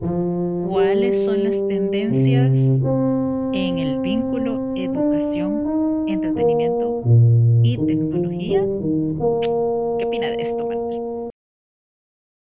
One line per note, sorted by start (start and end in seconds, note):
0.01 0.72 F3
0.72 2.09 G3
2.09 2.80 C3
2.83 4.94 C4
4.94 5.64 D4
5.64 6.35 D#4
6.35 7.04 A#3
7.04 7.74 A#2
7.77 8.12 D#3
8.12 8.47 F3
8.48 8.79 G3
8.79 9.15 D#3
9.19 11.30 A#3